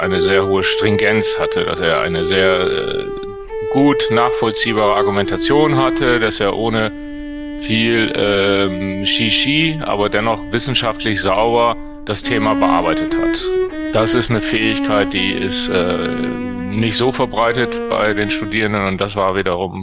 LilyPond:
\new Staff \with { instrumentName = "viola" } { \time 4/4 \tempo 4 = 103 g'4 a'2 g'4~ | g'2 a'2 | g'4 e'2 d'4~ | d'1~ |
d'1~ | d'4 cis'4 dis'8 e'8 fis'8 dis'8 | e'8 dis'8 cis'4 b2~ | b2 ais4 dis'4 | }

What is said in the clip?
eine sehr hohe Stringenz hatte, dass er eine sehr äh, gut nachvollziehbare Argumentation hatte, dass er ohne viel ähm, Shishi, aber dennoch wissenschaftlich sauber das Thema bearbeitet hat. Das ist eine Fähigkeit, die ist äh, nicht so verbreitet bei den Studierenden und das war wiederum